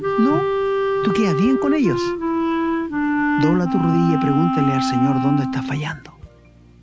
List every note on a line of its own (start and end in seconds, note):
0.00 1.81 G4
1.81 2.17 F4
2.18 2.88 E4
2.88 3.60 D4
3.60 5.77 C4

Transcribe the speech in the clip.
No, tú quedas bien con ellos. Dobla tu rodilla y pregúntale al Señor dónde estás fallando.